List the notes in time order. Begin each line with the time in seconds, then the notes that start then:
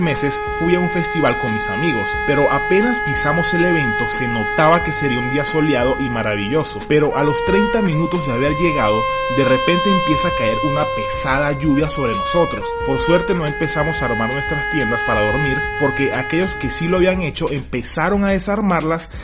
0.00 G#4
7.10 A#4
7.91 C5
11.83 C#5
12.60 A#4
13.40 G#4